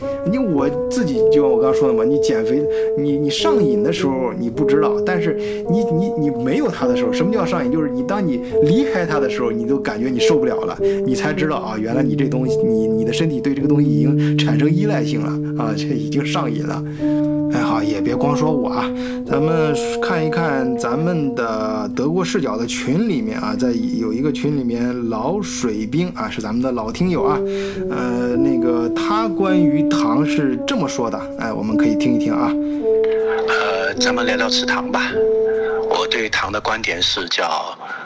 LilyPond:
\new Staff \with { instrumentName = "tuba" } { \time 4/4 \tempo 4 = 53 cis'8 b8 a2 gis8 fis8 | gis4 ais4 b4. a8 | gis4 a8 g8 fis8 d8 a4 | d2. d'4 |
b4 ais2 b4~ | b1 | g8 fis8 e'4 d'4 cis'4 | d'4 a4 b4 a4 | }